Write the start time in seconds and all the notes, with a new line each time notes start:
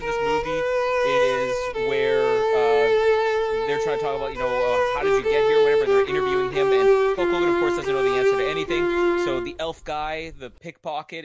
0.00 A#4
0.43 B4
1.73 A4
4.35 B4
5.01 G4
5.23 A4
5.85 G4
6.08 F#4
6.54 G4
7.17 F4
7.84 G4
8.67 F4